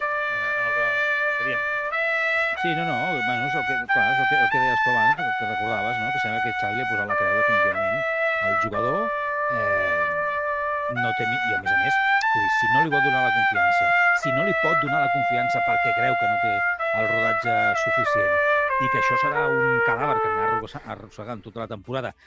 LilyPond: \new Staff \with { instrumentName = "trumpet" } { \time 4/4 \tempo 4 = 93 d''2. e''4 | fis''2 g''4 a''4 | fis''2. d''4 | e''4. d''2~ d''8~ |
d''4 fis''4 g''4 a''4 | g''4 f''4 e''4 f''4~ | f''2 e''4 f''8 e''8 | d''4 c''4 ais'4 a'4 | }